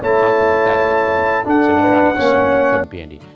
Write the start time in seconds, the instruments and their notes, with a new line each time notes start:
0.00 tuba A3, trombone E4, horn C#5, trumpet A5
1.43 trombone D4, tuba D4, horn A4, trumpet F#5
1.81 horn B4
2.15 tuba A#3, trombone C#4, horn C#5